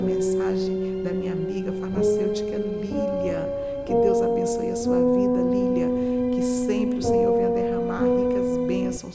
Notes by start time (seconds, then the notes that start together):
0.00 F#3
1.94 G#3
2.90 C#4
3.89 A#3
4.83 B3
7.03 A#3
7.98 B3